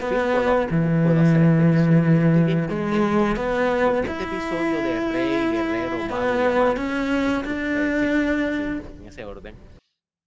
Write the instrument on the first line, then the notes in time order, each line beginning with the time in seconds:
cello
0.00 B3
0.70 E3
2.69 G#3
3.36 B3
4.07 E4
6.09 B3
6.76 C#4
7.44 D4